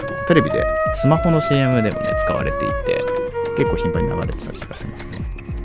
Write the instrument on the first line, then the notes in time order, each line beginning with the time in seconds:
flute
0.00 C#5
0.47 D#5
0.95 E5
1.91 D#5
2.34 C#5
2.82 B4
3.32 A#4